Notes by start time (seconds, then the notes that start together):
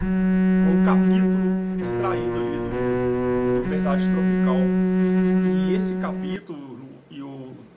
0.01 F#3
1.81 A#2
2.71 B2
3.64 F#3